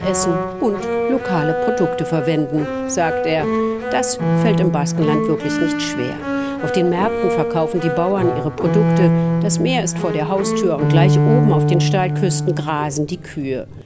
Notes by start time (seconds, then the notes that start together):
0.01 F#3
0.79 A#3
1.19 B3
2.60 C4
2.99 B3
3.41 A3
3.80 B3
4.20 E3
5.00 A3
5.39 D4
6.20 C#4
6.58 B3
7.02 A#3
7.77 B3
8.19 B2
8.63 E3
9.98 G#3
10.41 A3
10.79 D3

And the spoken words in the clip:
essen und lokale Produkte verwenden, sagt er. Das fällt im Baskenland wirklich nicht schwer. Auf den Märkten verkaufen die Bauern ihre Produkte. Das Meer ist vor der Haustür und gleich oben auf den Steilküsten grasen die Kühe.